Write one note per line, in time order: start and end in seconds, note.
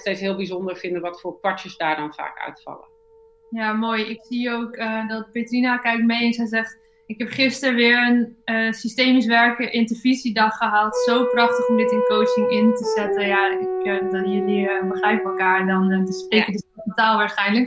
0.00 10.91 A4
10.91 12.83 B4
12.83 13.02 A4
13.05 13.24 G4
13.24 16.35 F#4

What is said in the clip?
steeds heel bijzonder vinden wat voor kwartjes daar dan vaak uitvallen. Ja, mooi. Ik zie ook dat Petrina kijkt mee en zij zegt... Ik heb gisteren weer een uh, systemisch werken intervisiedag gehad. Zo prachtig om dit in coaching in te zetten. Ja, ik, uh, dat jullie begrijpen elkaar dan. Dus spreken ja. dus taal waarschijnlijk.